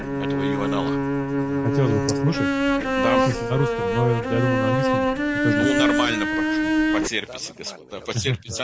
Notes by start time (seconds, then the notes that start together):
0.00 C#3
2.33 C#4
2.83 C4
3.30 A#3
4.23 C4
5.16 D4
6.07 D#4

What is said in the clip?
этого UNL. Да, хотелось бы послушать. Да. В смысле, на русском, но я думаю, на английском тоже... Ну, нормально, по потерпите, да, господа, потерпите.